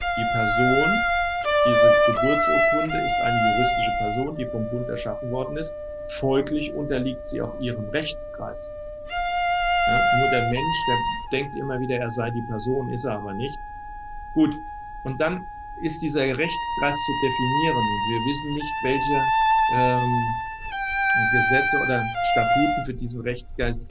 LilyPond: \new Staff \with { instrumentName = "violin" } { \time 4/4 \tempo 4 = 84 f''2 d''4 e''4 | f''2 d''2~ | d''1~ | d''8. f''2 ais''4 gis''16~ |
gis''1~ | gis''2. ais''4~ | ais''2 a''2~ | a''4 g''2 f''4 | }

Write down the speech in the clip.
die Person, diese Geburtsurkunde ist eine juristische Person, die vom Bund erschaffen worden ist. Folglich unterliegt sie auch ihrem Rechtskreis. Ja, nur der Mensch, der denkt immer wieder, er sei die Person, ist er aber nicht. Gut, und dann ist dieser Rechtskreis zu definieren. Wir wissen nicht, welche ähm, Gesetze oder Statuten für diesen Rechtsgeist